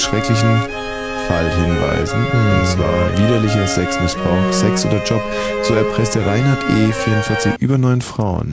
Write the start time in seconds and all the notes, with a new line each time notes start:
0.00 C#4 G#4 C#5 F5
0.68 C4 D#5 G#5
1.69 F#5
2.06 C#4 C#5 F5
2.73 G#3 C5 D#5
3.11 C4 D#5
3.43 C#4 F5
3.81 C#5
4.15 F#3 A#4 D#5
4.81 G#3 G#4 C5
6.19 C#4 C#5 F5
6.90 C4 A#4 G5
7.07 A#3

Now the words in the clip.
schrecklichen Fall hinweisen. Und zwar widerlicher Sexmissbrauch, Sex oder Job. So erpresste Reinhard E. 44 über neun Frauen.